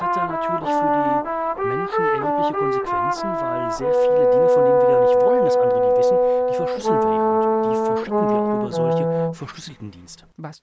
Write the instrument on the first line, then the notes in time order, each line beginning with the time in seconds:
trombone
0.00 F4
0.29 E4
0.64 D4
1.24 E4
1.57 G4
1.91 A4
2.22 D4
2.53 G4
2.85 F4
3.17 E4
3.80 B3
6.80 A3
8.06 G#3
8.69 E3